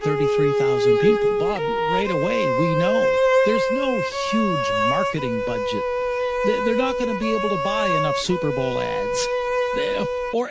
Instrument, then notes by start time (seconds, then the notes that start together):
violin
0.00 G#4
1.57 A#4
2.04 C5
4.11 C#5
5.17 B4
7.21 C#5
8.29 B4